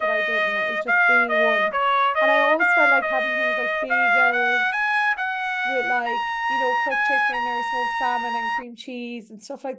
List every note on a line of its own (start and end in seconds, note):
0.00 0.86 D#5
0.86 1.28 F5
1.28 1.71 D#5
1.71 2.14 C#5
2.14 2.58 D#5
2.59 3.01 F5
3.01 3.88 D#5
3.89 4.32 F5
4.32 4.72 F#5
4.72 5.15 G#5
5.17 6.03 F#5
6.04 6.90 A#5
6.90 7.33 G#5
7.33 8.62 A#5